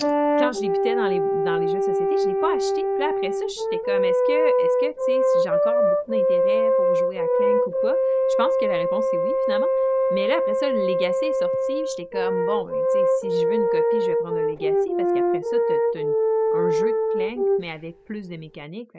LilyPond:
\new Staff \with { instrumentName = "horn" } { \time 4/4 \tempo 4 = 109 d'4 g'2.~ | g'2~ g'8 a'8 b'4~ | b'4 c''4 d''4 c''4~ | c''4 b'4 c''2~ |
c''1~ | c''2 ais'4 c''4 | ais'2 a'8 g'8 f'4 | ais'4 a'2~ a'8 g'8 | }